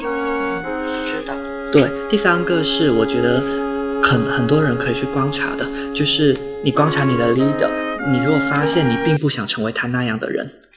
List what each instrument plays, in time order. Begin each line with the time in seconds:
0.00 bassoon A#3, clarinet C#4, viola C#5, trumpet F#5
0.61 bassoon C4, clarinet D#4, viola G#4
1.23 clarinet C#4, bassoon C#4, trumpet F5
2.48 bassoon C#3
6.72 bassoon C#4, clarinet F4, trumpet C#5
7.36 bassoon C4, clarinet D#4, trumpet D#5
7.98 clarinet C#4, bassoon C#4, trumpet F5
8.58 bassoon A#3, viola A#4, trumpet G5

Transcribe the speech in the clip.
嗯，不知道。对，第三个是我觉得 很很多人可以去观察的，就是你观察你的 leader，你如果发现你并不想成为他那样的人，